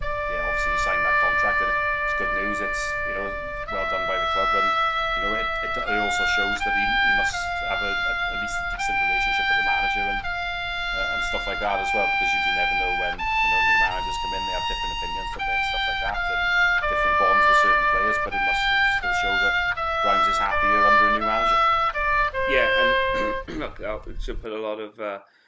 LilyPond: \new Staff \with { instrumentName = "oboe" } { \time 4/4 \tempo 4 = 82 d''1~ | d''4 e''2. | f''4 g''4 f''2 | g''2 f''2 |
g''2 a''4 ais''4~ | ais''4 g''4 f''4 d''4~ | d''4 g''4 f''4 e''4 | d''4 e''4 d''8 c''4. | }